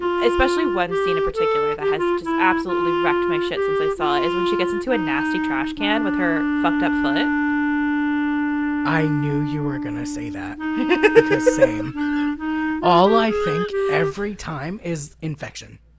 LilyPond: \new Staff \with { instrumentName = "clarinet" } { \time 4/4 \tempo 4 = 136 f'2 g'4 a'4 | g'8 f'8 e'4 f'2 | g'4 f'2 dis'4~ | dis'4 d'2.~ |
d'1~ | d'1 | dis'2. d'4 | dis'4 f'8 g'8 gis'4 g'4 | }